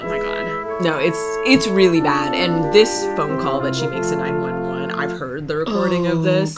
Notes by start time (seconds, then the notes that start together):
0.00 G#3 E4 B4 E5
0.62 A3 A4 C#5
1.93 D4 F4 A4
2.28 C4
2.60 A#3 G4
2.95 G3
3.24 C4 E4
3.59 C3 F4
3.75 A#3
3.90 F3 A3 F4